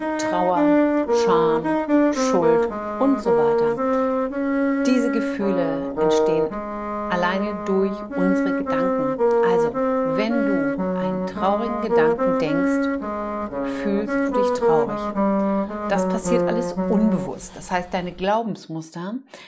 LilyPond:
\new Staff \with { instrumentName = "bassoon" } { \time 4/4 \tempo 4 = 111 dis'4 d'4 ais4 dis'8 d'8 | c'8 ais8 gis4 ais4 c'4 | cis'2 cis4 dis4 | gis2. cis'4 |
c'4 ais4 c'4 cis'4 | fis4 gis4 ais8 c'8 cis'4 | gis4 cis4 cis'8 b8 ais8 gis8 | g4 gis8 fis8 f4 fis4 | }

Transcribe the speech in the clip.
Trauer, Scham, Schuld und so weiter. Diese Gefühle entstehen alleine durch unsere Gedanken. Also, wenn du einen traurigen Gedanken denkst, fühlst du dich traurig. Das passiert alles unbewusst. Das heißt, deine Glaubensmuster,